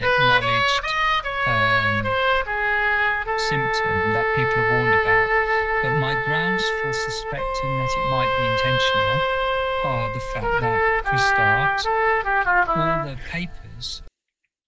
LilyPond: \new Staff \with { instrumentName = "oboe" } { \time 4/4 \tempo 4 = 147 b'4 cis''4 dis''4 cis''4~ | cis''4 c''4 gis'2 | a'1~ | a'1~ |
a'2 c''2~ | c''1~ | c''4. ais'8 a'4 g'4~ | g'4 a'4 g'8 f'8 e'4 | }